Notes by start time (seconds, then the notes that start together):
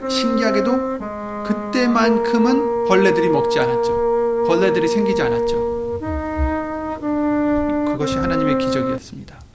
0.00 C4
0.99 G#3
2.00 A#3
6.00 D#4
7.00 D4
7.98 C4